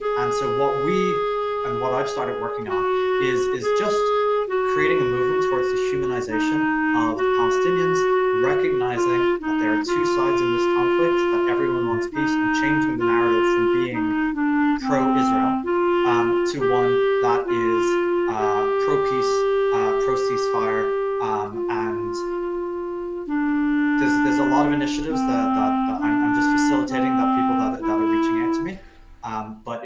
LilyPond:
\new Staff \with { instrumentName = "clarinet" } { \time 4/4 \tempo 4 = 67 gis'2. fis'4 | gis'4 fis'2 dis'4 | fis'2 f'8 dis'8 f'4~ | f'4. dis'4 f'4 dis'8 |
d'8 c'4 f'4 g'4 f'8~ | f'8 g'2.~ g'8 | f'2 d'2 | c'4 d'4 c'4 e'4 | }